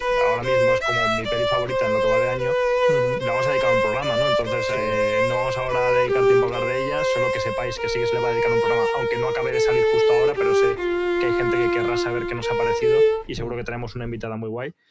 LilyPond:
\new Staff \with { instrumentName = "violin" } { \time 4/4 \tempo 4 = 145 b'4 c''4 e''4 d''4 | c''4.~ c''16 b'2 c''16~ | c''4.~ c''16 d''4 c''4~ c''16~ | c''4.~ c''16 b'4 g'4 c''16~ |
c''2~ c''8. ais'4~ ais'16~ | ais'2. a'4~ | a'4 g'4 f'2~ | f'2 ais'4 a'4 | }